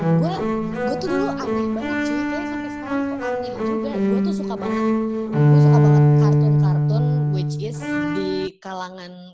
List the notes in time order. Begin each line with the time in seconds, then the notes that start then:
0.00 E3
0.39 A3
0.73 B3
1.06 C#4
1.46 A3
1.80 D4
2.85 C#4
3.19 B3
3.58 A3
3.92 G3
4.63 A3
5.34 D3
7.80 D4